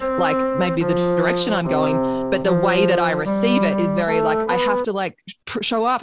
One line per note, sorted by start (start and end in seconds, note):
0.00 0.79 C4
0.79 1.60 F3
1.63 2.44 C3
2.44 3.24 F3
3.24 4.05 G3
4.05 4.46 A3
4.46 4.85 B3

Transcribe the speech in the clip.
like maybe the direction i'm going but the way that i receive it is very like i have to like pr- show up.